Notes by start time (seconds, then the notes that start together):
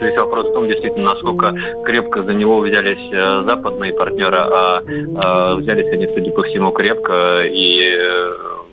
0.00 A#3
0.41 A3
0.83 A#3
1.22 F3
1.62 A#3
2.42 A3
2.82 B3
3.24 C4
3.65 B3
3.86 A3
4.06 G3
4.43 A3
4.87 D3
5.04 E3
5.29 F#3
5.47 D3
5.70 A3